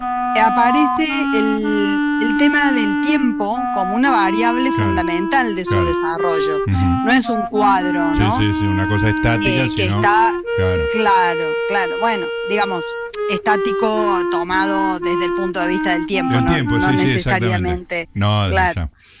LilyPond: \new Staff \with { instrumentName = "clarinet" } { \time 4/4 \tempo 4 = 112 b2 cis'4 d'4~ | d'2~ d'8 b4 e'8~ | e'2~ e'8 f'4 g'8~ | g'8 c'4 ais8 c'8 d'4 dis'8~ |
dis'2~ dis'8 f'4 ais'8~ | ais'1~ | ais'8 gis'8 g'4 f'4 dis'4 | f'4 dis'4 c'4 d'4 | }